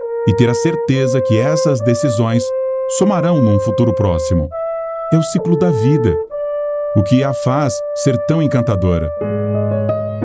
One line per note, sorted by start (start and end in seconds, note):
0.00 0.90 A#4
0.92 1.79 C5
1.79 2.23 D5
2.29 4.51 C5
4.51 5.37 E5
5.37 6.27 A4
6.30 9.88 D5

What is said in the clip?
e ter a certeza que essas decisões somarão num futuro próximo. É o ciclo da vida, o que a faz ser tão encantadora.